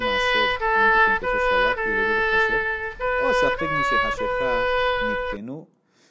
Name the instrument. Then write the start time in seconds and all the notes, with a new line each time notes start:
oboe
0.00 B4
0.60 A4
1.22 B4
1.76 A4
2.99 B4
3.57 C#5
4.17 B4